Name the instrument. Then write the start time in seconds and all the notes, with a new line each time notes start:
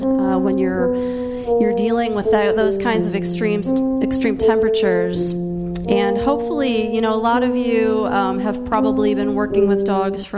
tuba
0.00 C4
0.76 B3
1.44 A#3
2.23 A3
2.58 G3
2.93 F3
3.65 C4
4.39 A3
5.14 F3
5.85 A#3
7.32 B3
8.76 C4
9.50 G3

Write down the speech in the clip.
uh, when you're you're dealing with that, those kinds of extreme extreme temperatures. And hopefully, you know, a lot of you um, have probably been working with dogs for